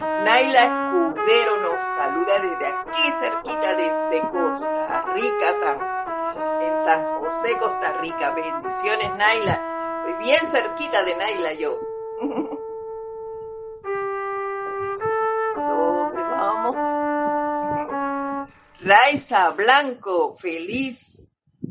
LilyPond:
\new Staff \with { instrumentName = "trombone" } { \time 4/4 \tempo 4 = 104 dis'4 cis'4 gis'4 fis'4~ | fis'4 e'4 dis'4. cis'8 | dis'8 e'16 fis'16 gis'4 fis'8 e'8 dis'4~ | dis'8 e'8 fis'4 e'4 fis'4 |
e'1 | a'1 | g'2 a'4 d'4 | e'4 d'2 cis'4 | }